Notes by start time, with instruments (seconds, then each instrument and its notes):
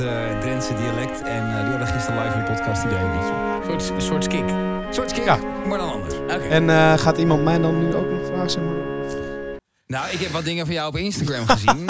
0.00 cello C4, viola D#4, flute G#4, clarinet D#5
1.20 cello C#4, viola C#4, clarinet F5
1.80 cello C4
2.41 cello A#3, flute A#4
3.02 cello G#3
3.58 cello F#3, clarinet D#5
4.83 cello G#3, viola C4, flute G#4
5.40 clarinet C#5
6.00 cello C#3, viola G#3, flute F4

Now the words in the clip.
eh Drentse dialect. En eh, die hadden gisteren live in de podcast een liedje. Soort, soort skik. Soort kick, Ja. maar dan anders. Oké. En eh, gaat iemand mij dan nu ook nog vragen, zeg maar? Of... Nou, ik heb wat dingen van jou op Instagram gezien.